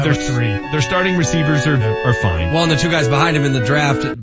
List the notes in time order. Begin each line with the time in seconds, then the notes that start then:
0.00 D4 F#4 B4 F#5
0.32 G#5
0.61 C#4 C#5 A5
1.20 B3 D5 G#5
1.77 A3 C#5 A5
2.37 C#4 E4 G#5
2.64 B3
2.95 A3 F#5
3.55 B3 D#4 B4
3.85 A4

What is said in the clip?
They're a three. Their starting receivers are are fine. Well, and the two guys behind him in the draft,